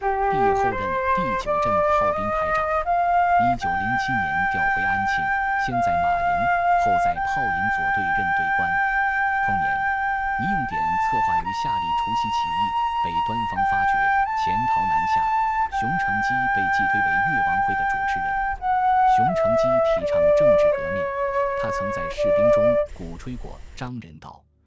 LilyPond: \new Staff \with { instrumentName = "flute" } { \time 4/4 \tempo 4 = 84 g'4 c''4 d''4 dis''4 | f''4 g''2. | f''2 g''2~ | g''2. a''4 |
ais''2. g''4 | a''2 g''2~ | g''2 fis''4 e''4 | d''4 cis''2 d''4 | }